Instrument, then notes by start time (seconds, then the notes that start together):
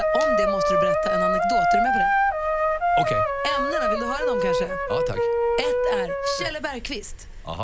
flute
0.00 D#5
0.46 D5
0.92 D#5
1.39 F5
1.84 G5
2.31 D#5
2.80 F5
3.03 D#5
3.26 C#5
3.72 D#5
3.95 C#5
4.19 B4
4.67 C#5
4.87 B4
5.14 A#4
5.61 B4
6.06 C#5